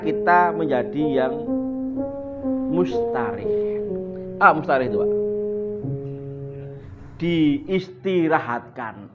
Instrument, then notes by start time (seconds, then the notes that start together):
tuba
0.00 G#3
0.99 A#3
1.46 C4
1.96 C#4
2.42 C4
2.91 A#3
3.41 G#3
3.86 F#3
4.85 G#3
5.83 C#3